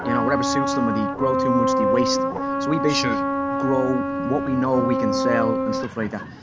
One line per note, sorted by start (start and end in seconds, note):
0.00 1.17 C#4
1.17 2.35 C4
2.36 4.69 C#4
4.69 5.86 C4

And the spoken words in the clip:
You know, whatever suits them, and they grow too much, they waste. So we basically Sure. Grow what we know we can sell and stuff like that.